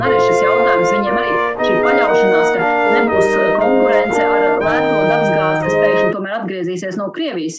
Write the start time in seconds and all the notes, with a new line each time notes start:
0.00 A3 F4 C5 F5
1.05 A#3 A#4 D5
1.57 B3 D#4 G#4 D#5
1.82 F5
2.07 A#3 A#4 F#5
2.58 D4 F5
2.84 G#3
3.05 D#4 D#5
3.12 G3
3.59 G#3 C5 F5
4.11 A#3 D4 A#4
4.60 D#3 D#4 G5
5.61 G#3 C5 D#5